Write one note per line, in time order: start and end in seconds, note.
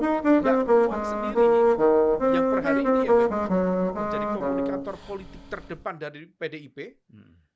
0.00 0.22 D#4
0.23 0.42 D4
0.42 0.64 C4
0.66 0.88 A#3
0.90 1.34 G#3
1.34 1.77 A#3
1.77 2.18 D#3
2.18 2.62 C4
2.62 2.83 C#4
2.83 3.05 C4
3.07 3.28 A#3
3.30 3.48 G#3
3.48 3.92 F#3
3.94 4.38 G#3
4.39 4.82 C#3